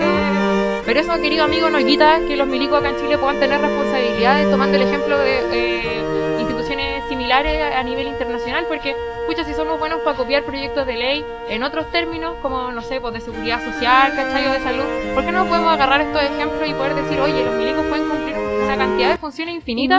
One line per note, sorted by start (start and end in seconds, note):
0.00 0.83 G3
0.00 0.84 G4
0.00 0.83 A#4
0.00 0.82 D5
0.83 2.49 A3
0.83 4.16 F4
0.83 2.48 C5
0.83 2.49 C5
2.48 3.31 A#3
2.48 14.14 A#4
2.48 5.82 D5
3.31 4.15 G#3
4.16 4.98 G3
4.16 5.00 G4
4.98 5.81 A#3
4.98 5.41 G#4
5.41 5.83 F4
5.83 6.66 D#3
5.83 6.65 G4
5.83 6.63 D#5
6.63 13.33 A#3
6.63 13.31 D4
6.63 13.29 F5
13.31 15.81 D#4
13.31 13.74 D#4
13.31 14.99 G5
13.74 14.16 D4
14.14 14.59 C4
14.14 15.81 C5
14.59 15.01 A#3
15.01 15.84 G#3
15.01 16.26 F5
15.82 16.67 A#3
15.82 16.65 D4
15.82 18.32 A#4
16.26 19.16 D#5
16.65 17.50 D#3
16.65 18.32 G4
17.50 18.32 D#4
18.32 19.15 G#3
18.32 18.74 G#4
18.32 18.74 C5
18.74 19.16 F#4
18.74 19.16 A#4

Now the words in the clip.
eh, pero eso, querido amigo, no quita que los milicos acá en Chile puedan tener responsabilidades tomando el ejemplo de eh, instituciones similares a nivel internacional, porque, pucha, si somos buenos para copiar proyectos de ley en otros términos, como, no sé, pues de seguridad social, ¿cachai? O de salud, ¿por qué no podemos agarrar estos ejemplos y poder decir, oye, los milicos pueden cumplir un- una cantidad de funciones Y infinitas?